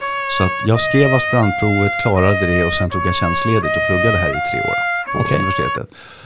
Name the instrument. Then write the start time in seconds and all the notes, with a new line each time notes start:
trumpet
0.00 C#5
0.74 D#5
1.42 F5
2.15 D#5
2.90 C#5
3.62 D#5
4.32 F5
5.06 C#5